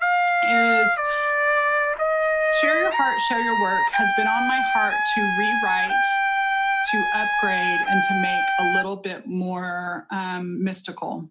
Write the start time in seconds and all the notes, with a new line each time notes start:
0.00 F5
0.97 D5
1.98 D#5
2.91 A#5
3.92 G5
4.90 G#5
5.88 G5
6.86 G#5
7.85 G5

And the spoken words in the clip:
is share your heart, show your work has been on my heart to rewrite to upgrade and to make a little bit more um, mystical.